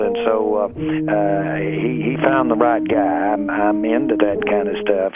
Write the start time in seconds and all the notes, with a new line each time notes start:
0.00 A#3
0.77 D#3
2.17 D#4
2.89 D4
3.58 D#4
4.32 G#3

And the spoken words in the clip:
And so uh, uh, he he found the right guy. I'm I'm into that kind of stuff.